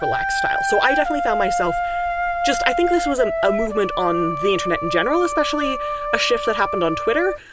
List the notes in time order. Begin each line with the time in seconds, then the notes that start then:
0.00 G5
1.04 F5
3.16 E5
3.69 D5